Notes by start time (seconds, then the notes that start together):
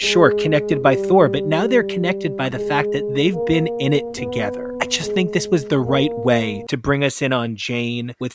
0.02 G#3
0.83 G3
2.53 G#3
3.33 A#3
4.17 B3
5.00 G#3
5.84 A#3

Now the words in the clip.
sure, connected by Thor, but now they're connected by the fact that they've been in it together. I just think this was the right way to bring us in on Jane with